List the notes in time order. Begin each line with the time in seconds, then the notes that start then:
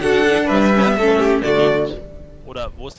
0.00 D4 F#4 A4 F#5
0.25 D4
0.45 G3 B4 E5
0.74 C#4
0.85 B3
0.96 A3 C#4 A4
1.18 G4
1.42 D3 A3 F#4 D5